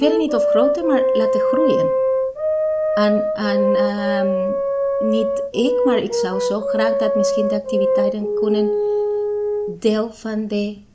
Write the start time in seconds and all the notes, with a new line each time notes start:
0.00 A4
0.27 D5
0.80 C5
2.35 D#5
3.41 C5
3.94 C#5
5.52 B4
6.09 A#4
6.30 B4
6.58 C#5
7.64 C5
8.20 G#4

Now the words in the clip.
weet niet of groter, maar laten groeien. En, en um, niet ik, maar ik zou zo graag dat misschien de activiteiten kunnen deel van het